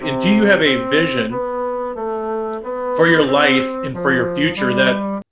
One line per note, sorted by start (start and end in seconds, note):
0.00 0.62 C3
0.63 1.29 C4
1.30 1.95 B3
1.95 2.60 A3
2.63 3.25 B3
3.25 3.90 C4
3.93 4.55 F3
4.55 5.21 G3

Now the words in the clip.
And do you have a vision for your life and for your future that